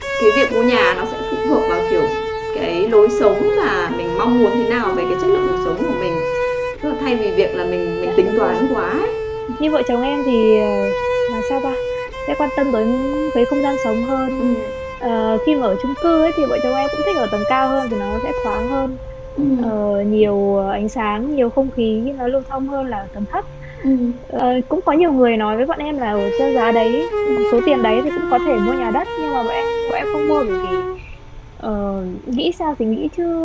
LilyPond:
\new Staff \with { instrumentName = "violin" } { \time 4/4 \tempo 4 = 62 cis''8 b'8 a'2 gis'4 | ais'4 fis'4 b'4 a'4~ | a'2 b'2~ | b'8 c''2. b'8~ |
b'8 d''2 b'4 c''8~ | c''1~ | c''2. ais'4 | gis'8 fis'8 f'4 ais'4 gis'8 fis'8 | }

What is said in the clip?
cái việc mua nhà nó sẽ phụ thuộc vào kiểu cái lối sống và mình mong muốn thế nào về cái chất lượng cuộc sống của mình. Tức là thay vì việc là mình mình dạ, tính toán quá ấy. như vợ chồng em thì ờ, là sao ta? Sẽ quan tâm tới cái không gian sống hơn. Ừ. ờ, khi mà ở chung cư ấy thì vợ chồng em cũng thích ở tầng cao hơn thì nó sẽ thoáng hơn ừ. ờ, nhiều ánh sáng nhiều không khí nó lưu thông hơn là tầng thấp ừ. ờ, cũng có nhiều người nói với bọn em là ở giá đấy số tiền đấy thì cũng có thể mua nhà đất nhưng mà bọn em bọn em không mua bởi vì Ờ, nghĩ sao thì nghĩ chứ